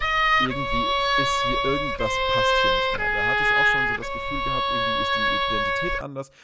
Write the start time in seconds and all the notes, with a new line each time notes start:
0.00 D#5
0.49 C#5
1.99 C5
2.97 G#4
4.01 C#5